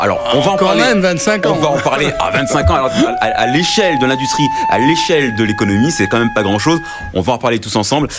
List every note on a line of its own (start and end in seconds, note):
0.00 1.02 D5
1.03 2.04 C#5
2.06 3.06 E5
3.06 3.56 F#5
3.58 4.08 G#5
4.08 5.08 A5
5.08 7.11 G#5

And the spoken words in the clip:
Alors, on va en Quand parler. même, 25 ans. On va en parler à 25 ans. Alors, à, l'échelle de l'industrie, à l'échelle de l'économie, c'est quand même pas grand-chose. On va en parler tous ensemble.